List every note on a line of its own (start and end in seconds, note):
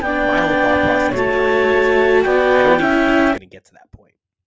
0.00 1.11 B3
0.00 1.10 D5
0.00 1.12 G5
0.06 1.14 D4
1.10 2.25 A3
1.10 2.78 F#4
1.10 2.21 C#5
1.16 2.23 A5
2.23 2.79 B3
2.23 2.80 D5
2.23 3.34 G5
2.78 3.34 C#4
2.78 3.34 E4
2.78 3.37 E5